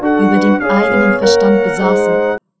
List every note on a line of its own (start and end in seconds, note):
0.00 0.59 D4
0.00 0.61 F#4
0.00 0.31 A4
0.00 0.60 F#5
0.31 0.61 B4
0.60 0.90 C#4
0.60 1.20 G#4
0.60 1.79 C#5
0.60 1.19 F5
0.91 1.20 B3
1.20 1.79 A#3
1.20 1.80 A#4
1.20 2.38 F#5
1.79 2.38 G#3
1.79 2.38 D#4
1.79 2.38 C5